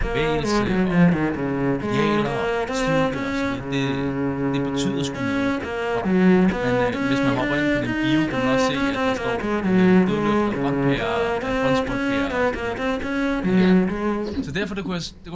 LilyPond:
\new Staff \with { instrumentName = "cello" } { \time 4/4 \tempo 4 = 134 ais4 gis8 fis8 f8 dis8 cis4 | gis4 ais4 c'4 cis'4 | cis2.~ cis8 cis'8~ | cis'8 ais4 fis4 b4 cis'8~ |
cis'8 d'4 dis'4 c'4 cis'8 | c'8 ais8 gis8 fis4 gis4 cis8~ | cis8 ais4 c'4 cis'4 b8 | ais8 c'8 cis'4 fis4 gis4 | }